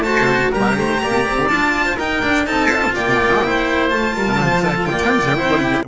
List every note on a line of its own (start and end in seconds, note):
0.00 0.48 A3
0.00 0.52 F#4
0.00 0.51 C5
0.00 0.50 A5
0.51 0.77 G3
0.51 1.49 G4
0.51 0.75 A#4
0.51 1.47 A#5
0.77 1.02 A3
0.77 1.02 C5
1.02 1.27 A#3
1.02 1.85 D5
1.27 1.48 C4
1.47 1.96 D4
1.47 1.97 F4
1.47 1.96 A5
1.85 1.96 C5
1.96 2.22 D#4
1.96 2.44 A#4
1.96 2.46 G5
2.22 2.46 D4
2.22 2.47 D4
2.46 2.95 C4
2.46 2.69 D#4
2.46 2.94 A4
2.46 2.94 A5
2.69 3.41 F4
2.94 3.92 A#3
2.94 3.42 D5
2.94 3.89 G5
3.44 3.90 E4
3.44 4.15 C5
3.89 4.15 A3
3.89 5.35 F4
3.89 4.85 A5
4.15 4.39 G3
4.15 4.40 A#4
4.40 4.89 F3
4.40 4.62 C5
4.62 4.87 A4
4.85 5.37 A#3
4.85 5.37 D5
4.85 5.81 G5
5.35 5.83 C4
5.35 5.83 E4
5.35 5.61 C5
5.62 5.83 G4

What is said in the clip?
thirty-five ish, eight forty, and I was like, "What the Yeah. fuck's going on?" And I was like, "What time's everybody get?